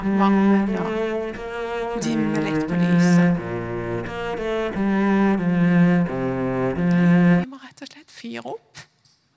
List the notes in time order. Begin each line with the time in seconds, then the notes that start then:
0.01 G3
0.67 A3
1.35 A#3
2.01 D#3
2.68 F3
3.37 A#2
4.06 A#3
4.37 A3
4.75 G3
5.38 F3
6.08 C3
6.76 F3